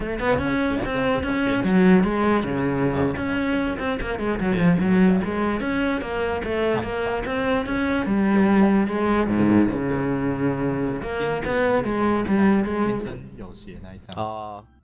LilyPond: \new Staff \with { instrumentName = "cello" } { \time 4/4 \tempo 4 = 147 a8 b8 cis'4 c'4 cis'4 | fis4 gis4 cis4.~ cis16 cis'16~ | cis'4~ cis'16 c'8 ais8 gis8 fis8 f8 fis16~ | fis8. gis4 cis'4 ais4 a16~ |
a8. ais4 c'4 cis'4 g16~ | g4.~ g16 gis4 gis,4 cis16~ | cis2. ais4 | b4 gis4 g4 gis4 | }